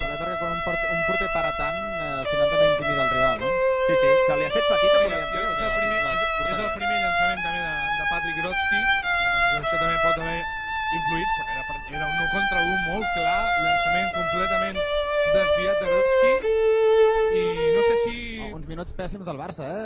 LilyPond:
\new Staff \with { instrumentName = "violin" } { \time 4/4 \tempo 4 = 106 e''1 | d''4 e''4 c''2 | d''4 e''2. | f''4 gis''2 g''4 |
f''4 e''4 a''2~ | a''4 g''2 f''4~ | f''4 e''4 d''2 | c''4 a'2 ais'4 | }